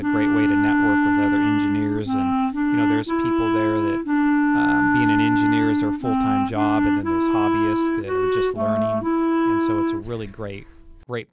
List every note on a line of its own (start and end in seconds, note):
0.00 2.00 D4
2.05 2.52 C4
2.52 3.02 D4
3.06 4.04 E4
4.04 6.00 D4
6.00 6.50 C4
6.53 7.02 D4
7.02 8.02 E4
8.05 8.53 F#4
8.53 9.01 A3
9.01 10.01 E4